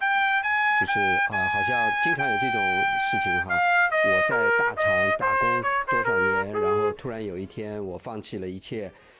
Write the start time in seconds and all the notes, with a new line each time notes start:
0.00 G5
0.43 G#5
0.87 G5
1.31 G#5
2.17 G5
3.48 F5
3.90 D#5
4.30 A#4
4.76 D#5
5.21 C5
5.63 C#5
5.87 C5
6.05 A#4
6.53 G#4